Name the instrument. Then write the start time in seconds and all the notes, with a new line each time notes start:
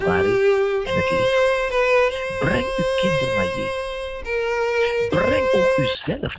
violin
0.00 G4
0.85 C5
1.69 B4
2.10 C5
4.25 A#4
5.11 C5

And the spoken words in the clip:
waarheid en het leven. Breng uw kinderen naar Jezus. Breng ook uzelf